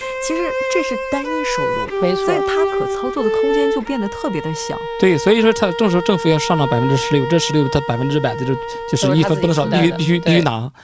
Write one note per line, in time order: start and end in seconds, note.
0.00 1.24 C5
1.24 1.87 B4
1.90 3.17 G4
3.17 3.81 A4
3.84 10.53 A#4